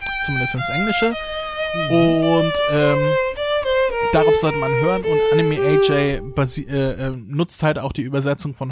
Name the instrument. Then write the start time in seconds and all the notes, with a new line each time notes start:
violin
0.00 G5
0.57 F5
1.11 D#5
2.22 D5
2.79 C5
3.36 D5
3.63 C5
3.90 A#4
4.15 A4
4.46 A#4
5.03 A4
5.55 G4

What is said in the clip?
zumindest ins Englische. Und ähm, darauf sollte man hören und Anime AJ äh, äh, nutzt halt auch die Übersetzung von